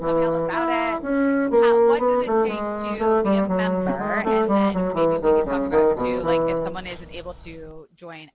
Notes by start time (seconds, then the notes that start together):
0.00 E3
0.51 E4
1.02 C#4
1.50 A#3
1.97 B3
2.26 A3
2.47 G#3
2.98 A3
3.23 G3
3.47 F#3
3.98 G#3
4.23 A3
4.47 G3
4.73 F#3
4.93 E3
5.22 D#3
5.44 C#3
5.70 D#3
5.95 B2
6.21 E3